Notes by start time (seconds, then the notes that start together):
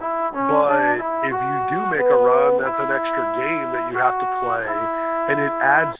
0.00 E4
0.32 C#4
0.67 D4
0.98 E4
1.31 F#4
1.95 B3
2.64 E4
3.94 F#4
4.66 E4